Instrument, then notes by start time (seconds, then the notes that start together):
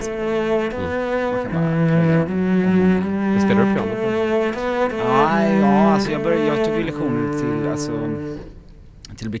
cello
0.00 A3
0.71 B3
1.51 E3
2.26 F#3
3.02 G3
3.79 A3
4.53 B3
4.90 A3
5.29 G3
6.07 A3
6.84 D3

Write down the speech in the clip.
så Mm. Man kan bara plöja dem om och om igen Men liksom. spelar du piano själv? Ja, ja alltså jag, började, jag tog ju lektioner till, alltså, till att bli